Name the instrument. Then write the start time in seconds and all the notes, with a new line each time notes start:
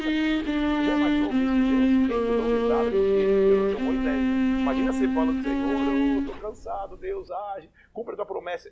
viola
0.00 D#4
0.46 D4
1.30 C4
2.09 A#3
2.92 G3
3.78 C4
5.43 C#4